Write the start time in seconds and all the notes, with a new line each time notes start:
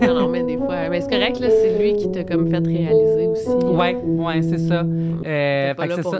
0.00 B3
0.58 C#4
1.10 B3
1.44 A3
1.72 G#3
2.02 F#3
2.29 E3
2.87 A3
3.46 B3
4.02 E3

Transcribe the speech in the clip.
non, non, non, mais des fois. Mais c'est correct, là, c'est lui qui t'a comme fait réaliser aussi. Ouais, ouais, c'est ça. Euh, que là c'est pour ça.